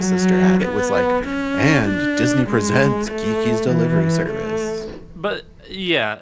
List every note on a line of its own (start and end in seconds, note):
0.00 0.61 F#3
0.63 1.23 B3
1.24 1.84 C#4
1.85 2.45 D4
2.46 3.07 G#3
3.09 3.67 A3
3.67 4.27 E3
4.27 4.87 A3